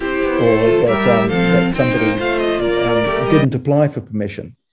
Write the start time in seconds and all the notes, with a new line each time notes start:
0.00 C4 E4 G4 C5
0.24 B3
0.43 A3 A4
0.62 F4
0.87 G3 G4 A#4 E5
1.27 F3 C4 A4 F5
1.74 C4 D#4 C5 G5
1.95 A#3
2.17 A3 F4 F5
2.38 D#5
2.60 A#3 A#4 D5
3.04 A3 G4
3.26 G3 D#5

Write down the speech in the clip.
or that um, that somebody um, didn't apply for permission